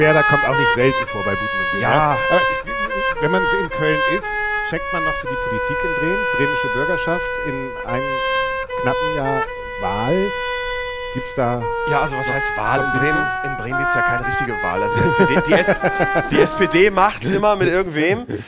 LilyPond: \new Staff \with { instrumentName = "oboe" } { \time 4/4 \tempo 4 = 114 gis'4 ais'8 c''8 cis''2 | c''4 cis''8 c''8 ais'4 c''4 | gis'4 cis''4 b'2~ | b'2. c''4~ |
c''8 b'4 a'8 b'2~ | b'2 ais'4 gis'4 | fis'2 f'4 g'8 gis'8 | ais'4. gis'8 g'4 dis'4 | }